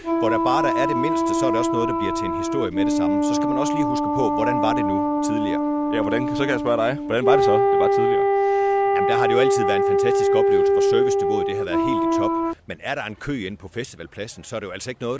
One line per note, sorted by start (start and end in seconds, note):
0.00 2.68 E4
2.68 7.16 D4
7.18 11.65 G4
11.65 12.53 E4